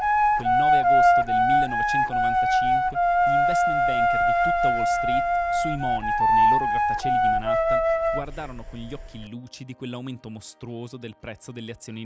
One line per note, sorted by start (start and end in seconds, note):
0.00 0.41 G#5
0.42 0.83 F#5
0.83 1.24 F5
1.25 1.66 F#5
1.67 2.08 G#5
2.09 2.91 F#5
2.93 5.77 F5
5.77 5.98 F#5
6.01 6.19 G#5
6.19 6.58 A5
6.58 7.00 G#5
7.00 7.41 F#5
7.43 8.25 E5